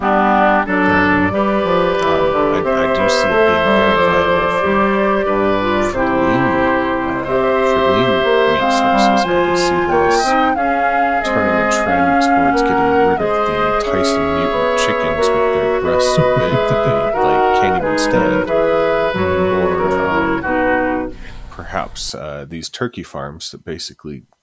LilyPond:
<<
  \new Staff \with { instrumentName = "flute" } { \time 4/4 \tempo 4 = 91 g'4 d''2. | e''2 d''2~ | d''4 c''2 e''4~ | e''4 f''4 gis''4 g''4 |
f''4 dis''4 f''4 fis''4 | dis''4 e''2. | dis''4 e''4 fis''4 b'4 | e''4 cis''2 b'4 | }
  \new Staff \with { instrumentName = "oboe" } { \time 4/4 d'4 a'4 b'2 | c''1 | b'4 g'2 c''4~ | c''2. cis''8 dis''8 |
gis'2. ais'4 | c''4 cis''2. | b'2 ais'4 gis'8 ais'8 | b'2 ais'4 fis'4 | }
  \new Staff \with { instrumentName = "clarinet" } { \time 4/4 b4 d'4 g'2~ | g'4 a'2 g'4~ | g'8 f'8 e'2 g'4~ | g'4 c'4 f'4. dis'8 |
cis'4 gis4 cis'2 | gis'2. fis'4~ | fis'4 gis'4 fis'4 dis'4 | gis'4 fis'4. e'8 dis'4 | }
  \new Staff \with { instrumentName = "bassoon" } { \time 4/4 g4 fis4 g8 f8 e8 d8 | c'8 b8 a8 g8 f4 g4 | g,4 c2 c'4~ | c'8 ais8 gis8 g8 f4 ais8 c'8 |
cis'4 c'4 cis'4 ais4 | gis4 cis'4 b4 ais4 | b4 gis4 dis4 gis8 fis8 | e4 fis4 fis,4 b,4 | }
>>